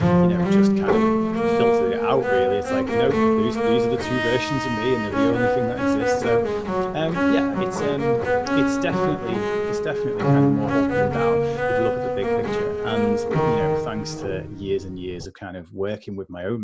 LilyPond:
\new Staff \with { instrumentName = "double bass" } { \time 4/4 \tempo 4 = 135 f4 g4 a4 ais4~ | ais4 b4 c'8 ais8 a4 | ais4 dis'2~ dis'8 cis'8 | b4 cis'8 b8 ais8 gis8 fis4 |
cis'4 fis8 gis8 ais8 b8 cis'4 | fis4 gis2 cis4 | cis'8 b8 ais4 b4. ais8 | gis4 ais4 dis2 | }